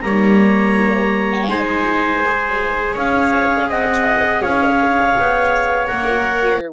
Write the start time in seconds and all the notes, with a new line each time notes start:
0.00 G3 A#3 C#5 A#5
1.48 G#3 D#4 C5 G#5
2.25 G#4
2.93 C#4 C#5 F5
3.68 C4 D#5 F#5
4.42 C#4 C#5 F5
5.17 B3
5.86 A#3 A#4 F#5